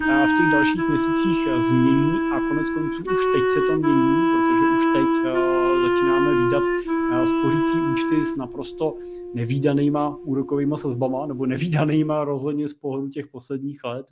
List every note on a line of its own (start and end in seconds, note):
0.00 0.75 D#4
0.75 3.02 E4
3.05 3.80 F#4
3.80 5.31 E4
5.31 6.83 F4
6.84 8.36 E4
8.36 12.14 F4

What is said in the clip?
v těch dalších měsících změní a konec konců už teď se to mění, protože už teď začínáme výdat spořící účty s naprosto nevýdanýma úrokovými sazbama, nebo nevýdanýma rozhodně z pohledu těch posledních let.